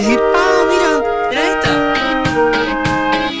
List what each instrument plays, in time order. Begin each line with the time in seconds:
0.00 bassoon D#3, clarinet G4, oboe A#4, flute D#5
0.99 clarinet G#4, flute F5
1.32 bassoon D#4, clarinet A#4, oboe D#5, flute G5
1.65 bassoon D4
1.98 bassoon C4, clarinet D#4
2.32 bassoon A#3, oboe A#4
2.66 bassoon G#3, oboe C5, flute G#5